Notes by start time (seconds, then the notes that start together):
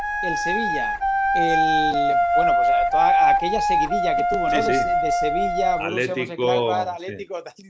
0.00 G#5
1.00 G5
1.92 F5
2.90 G5
3.39 G#5
3.88 F5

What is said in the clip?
el Sevilla, el, bueno, pues toda aquella seguidilla que tuvo, ¿no? De, Sevilla, Atlético, Atlético,